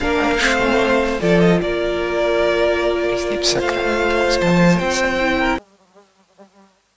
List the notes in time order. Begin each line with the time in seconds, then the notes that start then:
0.00 A#3 D4 A#4 F5
0.39 A3 C4 C5
1.20 F3 F4 A4 D5
1.40 D#5
1.61 A#3 A#4 D5
3.57 A3 C5 F5
4.40 F3 A5
4.78 C4 G5
5.20 E4
5.39 A#4